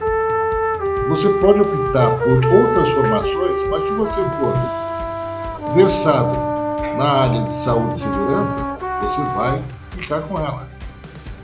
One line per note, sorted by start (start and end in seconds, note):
0.00 0.80 A4
0.80 1.98 G4
1.98 2.18 A4
2.19 2.39 A#4
2.41 3.21 A4
3.21 4.01 G4
4.03 5.59 E4
5.59 7.99 D4
7.99 8.79 C#4
8.80 9.60 F#4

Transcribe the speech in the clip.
você pode optar por outras formações, mas se você for versado na área de saúde e segurança, você vai ficar com ela